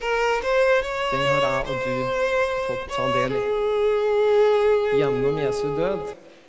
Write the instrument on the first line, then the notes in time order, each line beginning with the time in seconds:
violin
0.01 A#4
0.42 C5
0.82 C#5
1.65 C5
2.89 C#5
3.29 G#4